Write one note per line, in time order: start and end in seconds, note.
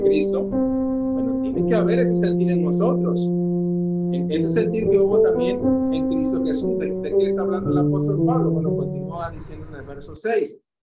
0.00 0.51 G3
0.51 1.53 C4
1.56 4.32 F3
4.32 4.56 E3
4.56 4.81 F3
4.84 5.09 G3
5.11 5.35 A3
5.35 5.60 B3
5.62 6.61 C4
6.61 7.11 F#3
7.11 7.62 G3
7.65 8.16 D3
8.16 8.65 E3
8.65 9.15 F#3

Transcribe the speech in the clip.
Cristo. Bueno, tiene que haber ese sentir en nosotros. En ese sentir que hubo también en Cristo Jesús. ¿De, qué está hablando el apóstol Pablo? Bueno, continúa diciendo en el verso 6.